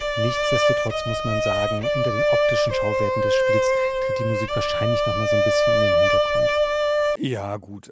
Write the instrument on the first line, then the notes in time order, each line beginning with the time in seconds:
violin
0.00 D5
0.90 D#5
1.82 D5
2.70 C5
4.48 D5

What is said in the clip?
Nichtsdestotrotz muss man sagen, hinter den optischen Schauwerten des Spiels tritt die Musik wahrscheinlich noch mal so ein bisschen in den Hintergrund. Ja, gut.